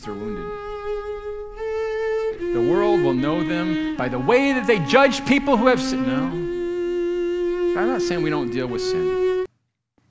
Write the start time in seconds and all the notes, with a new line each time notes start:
0.03 G#4
1.57 A4
2.39 F4
3.17 D#4
3.95 C#4
5.54 C4
6.31 F4
8.68 F#4